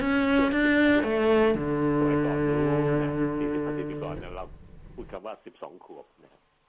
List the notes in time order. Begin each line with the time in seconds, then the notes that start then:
0.00 C#4
0.51 D4
1.03 A3
1.54 D3